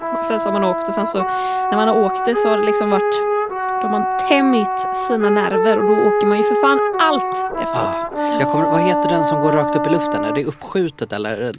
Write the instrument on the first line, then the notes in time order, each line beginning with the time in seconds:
trombone
0.00 E4
1.18 F#4
2.32 G#4
3.49 F#4
5.20 G#4
5.51 A4
5.80 G#4
6.93 F#4
7.54 E4
8.12 D4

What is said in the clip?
Och sen så har man åkt och sen så när man har åkt det så har det liksom varit då har man tämjt sina nerver och då åker man ju för fan allt efteråt. Ah, jag kommer, vad heter den som går rakt upp i luften? Är det uppskjutet eller?